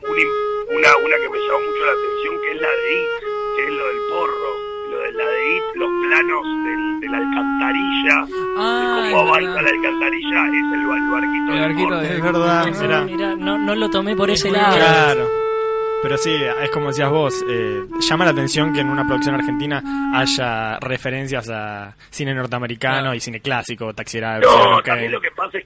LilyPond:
\new Staff \with { instrumentName = "clarinet" } { \time 4/4 \tempo 4 = 94 gis'4 ais'4 gis'2 | ais'4 gis'2. | a'4 f'4 dis'4 cis'4~ | cis'4 fis'2 e'4 |
d'2. e'4 | fis'8 e'8 d'8 e'8 fis'8 g'8 a'4~ | a'2. fis'4 | e'4 d'2 cis'4 | }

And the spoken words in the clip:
una, una que me llamó mucho la atención, que es la de It, que es lo del porro lo de la de IT, los planos del, de la alcantarilla, ah, de cómo avanza la alcantarilla, es el, barquito, el barquito de, Es verdad, mira, no, no lo tomé por ese lado. Claro. Pero sí, es como decías vos, eh, llama la atención que en una producción argentina haya referencias a cine norteamericano y cine clásico, Taxi No, también lo que pasa es